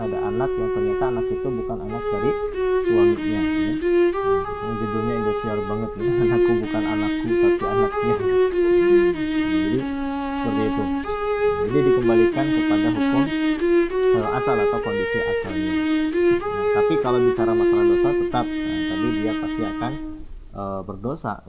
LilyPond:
\new Staff \with { instrumentName = "viola" } { \time 4/4 \tempo 4 = 95 fis'2. gis'4 | fis'8 f'8 dis'4 f'8 g'8 gis'4~ | gis'4. f'4 dis'4 f'8 | g'8 gis'8 fis'8 f'4 dis'4 cis'8~ |
cis'4. gis'4 fis'8 f'8 dis'8~ | dis'8 cis'8 dis'8 f'8 fis'8 gis'4 ais'8~ | ais'8 dis'4 f'8 gis'4 fis'8 f'8~ | f'4 dis'2. | }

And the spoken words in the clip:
ada anak yang ternyata anak itu bukan anak dari suaminya, gitu ya. Nah, judulnya Indosiar banget ya, anakku bukan anakku tapi anaknya. nah, jadi seperti itu. Nah, jadi dikembalikan kepada hukum e, asal atau kondisi asalnya. Nah, tapi kalau bicara masalah dosa tetap nah, tadi dia pasti akan e, berdosa